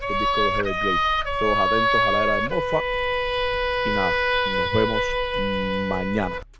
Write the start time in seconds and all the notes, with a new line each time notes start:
0.00 C#5
0.64 D#5
1.25 C#5
2.49 B4